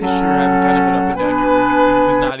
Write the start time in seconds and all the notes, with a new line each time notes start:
0.00 F#3 C#4 A4 F#5
1.14 B3 D4 B4 G#5